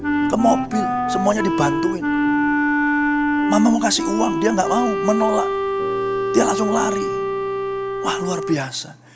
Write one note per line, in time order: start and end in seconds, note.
0.00 0.33 D4
0.34 0.67 C4
0.68 1.34 B3
1.35 1.98 E4
1.98 3.95 D4
3.95 4.61 E4
4.61 8.57 G4